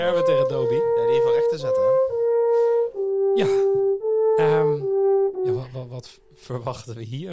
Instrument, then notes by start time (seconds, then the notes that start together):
horn
0.00 C5
0.50 A#4
1.59 C5
2.09 A#4
2.94 G4
4.00 A4
4.79 G4
5.34 F#4